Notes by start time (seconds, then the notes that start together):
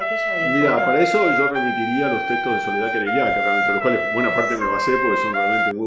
0.00 E5
0.76 F5
1.54 G5
3.06 F5
3.80 E5
4.59 C5
5.33 F5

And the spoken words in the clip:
aquella época. Mira, para eso yo remitiría los textos de Soledad Querellá, que realmente, los cuales buena parte me basé porque son realmente muy